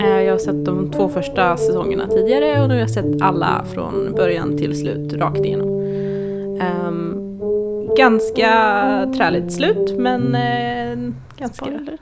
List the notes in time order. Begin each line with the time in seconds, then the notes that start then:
0.00 A3
0.43 D3
0.92 D4
1.11 C#4
1.35 B3
1.57 A3
1.83 G3
2.07 A3
2.53 A2
3.00 D3
3.45 F#3
3.91 G3
4.12 A3
4.41 D3
5.32 G3
7.40 G#3
7.87 A3
8.34 B3
8.80 C4
9.28 F3
9.74 G3
10.19 C3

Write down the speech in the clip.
Eh, jag har sett de två första säsongerna tidigare och nu har jag sett alla från början till slut rakt igenom. Um, ganska träligt slut men eh, ganska... Spoiler.